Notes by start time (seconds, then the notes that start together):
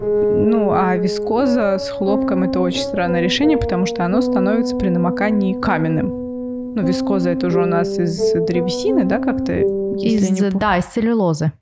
0.00 G#3
1.38 C#4
2.05 C4
2.75 C#4
3.04 B3
3.42 A#3
4.09 B3
6.81 C4
7.49 G3
8.17 A3
8.52 B3
8.86 C4
9.55 G3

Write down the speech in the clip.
Ну, а вискоза с хлопком это очень странное решение, потому что оно становится при намокании каменным. Ну, вискоза это уже у нас из древесины, да, как-то? я Из, не да, из целлюлозы.